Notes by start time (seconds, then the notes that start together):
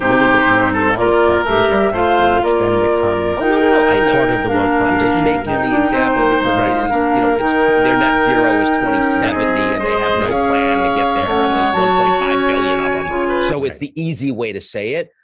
0.00 C3 D#4 G4 C5
0.47 C4
0.73 A4
0.95 A#3 F4 A#4 D5
1.43 A3 G4 E5
1.69 G3
1.92 A3 F4 C5 F5
2.42 A#3 A#4 D5
3.39 D#3 D#4 G5
4.46 A#3 D4 F5
5.44 D#4 G5
5.71 D4
5.91 C4 C5
6.15 A#3
6.40 G#3 F5
6.89 A#3 D4 A#4
7.37 D#3 D#4 G5
8.33 D#4
8.83 C#4
9.30 C4 G#4 D#5
9.77 G#3 G#4 C5
10.28 C#4 C#5 F5
11.26 A3 C#4 F#5
11.49 G#3
11.72 F#3 F#4 A5
12.19 C#4 G#5
13.08 C#3 F4
13.28 B4